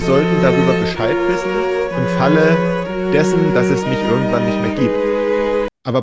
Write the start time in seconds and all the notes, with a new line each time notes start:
0.00 F3 F#4 A4 D#5
0.94 A#3 F4 A#4 C#5
1.40 F#4
1.89 F3 G#4 B4
2.85 F#3 F#4 A#4
3.82 G3 D#4 D#5
4.74 G#3 G#4 B4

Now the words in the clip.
sollten darüber Bescheid wissen, im Falle dessen, dass es mich irgendwann nicht mehr gibt. Aber